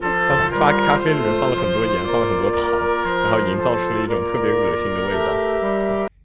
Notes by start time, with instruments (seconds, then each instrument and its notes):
0.00 bassoon F3, clarinet F4, oboe A4, flute C5
0.50 bassoon G3, oboe A#4
1.00 bassoon A3, oboe C5
1.54 bassoon F3
2.03 bassoon A#3, flute D5
2.55 oboe A#4
3.04 bassoon F3, flute C5
3.58 oboe A4
4.07 bassoon A#3, oboe A#4, flute D5
5.07 bassoon A3, clarinet G4, flute E5
5.60 bassoon G3